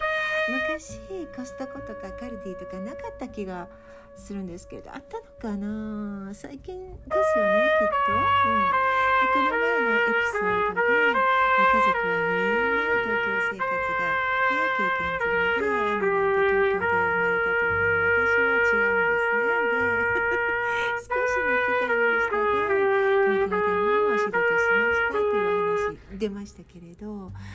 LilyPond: \new Staff \with { instrumentName = "trumpet" } { \time 4/4 \tempo 4 = 74 dis''4 cis''2.~ | cis''1~ | cis''8. dis''4 cis''4 c''4 ais'16~ | ais'8. gis'8 ais'8 c''4 ais'4~ ais'16~ |
ais'8. c''2 ais'8 gis'8 g'16~ | g'8. ais'2.~ ais'16~ | ais'2 b'4 ais'8 gis'8 | g'4 gis'4 ais'4 gis'4 | }